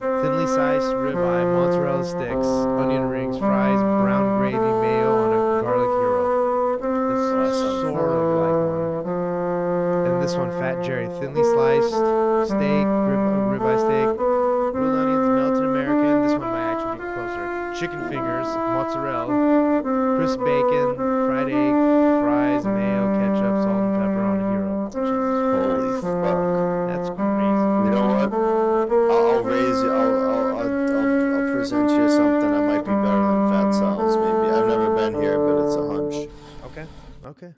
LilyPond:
\new Staff \with { instrumentName = "bassoon" } { \time 4/4 \tempo 4 = 53 c'4 f4 c4 g4 | a4 b4 c'4 e4 | f2 ais8 a8 g4 | a8 b8 c'4 d'8 e'8 f'4 |
e'4 d'8 c'8 b8 c'8 d'4 | g2 c'4 f4 | g4 a8 ais8 c'4 cis'4 | d'4 g4 a4 d4 | }